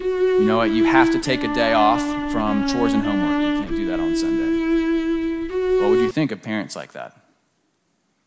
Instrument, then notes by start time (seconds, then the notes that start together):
viola
0.00 F#4
0.61 E4
1.24 D4
2.45 C#4
3.03 D4
3.69 E4
5.49 F#4